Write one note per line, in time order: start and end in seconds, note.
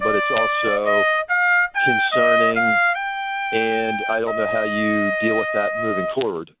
0.00 0.83 D5
0.84 1.26 D#5
1.28 1.71 F5
1.74 2.11 G5
2.11 2.53 D#5
2.55 2.94 F5
2.94 4.22 G5
4.26 6.16 D#5